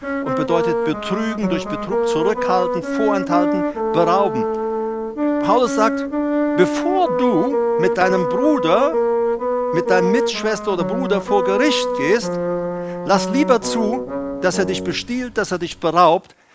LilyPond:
\new Staff \with { instrumentName = "bassoon" } { \time 4/4 \tempo 4 = 128 cis'8 c'8 ais4 gis4 fis8 gis8 | ais4 b4 cis'4 d'4 | a2. d'4 | cis'4 d'2 b4 |
ais4 b2 ais4 | b4 ais4 gis4 fis4 | b2 f2 | fis4 b,4 cis4 fis,4 | }